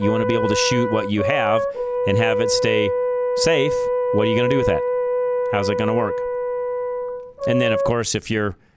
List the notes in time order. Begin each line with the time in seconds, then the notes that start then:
0.00 B4
1.16 C#5
1.74 B4
7.38 C#5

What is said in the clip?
You want to be able to shoot what you have and have it stay safe. What are you going to do with that? How's it going to work? And then, of course, if you're